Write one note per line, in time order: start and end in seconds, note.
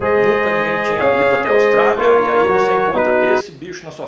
0.00 0.97 G#3
0.00 1.97 G#4
0.00 0.97 C5
0.00 0.99 D#5
0.97 1.46 C#4
0.97 1.46 C#5
0.97 1.44 F5
1.44 1.95 G#3
1.44 1.95 C5
1.44 1.94 D#5
1.97 2.47 A#3
1.97 2.46 F4
1.97 2.95 A#4
1.97 2.96 C#5
2.47 2.92 F#3
2.47 2.94 F#4
2.92 3.41 B3
2.92 3.41 D#4
2.92 3.41 F#4
2.92 3.41 B4